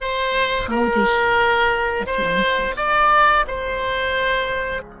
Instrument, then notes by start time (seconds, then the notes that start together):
oboe
0.00 C5
0.70 A#4
2.06 C5
2.76 D5
3.47 C5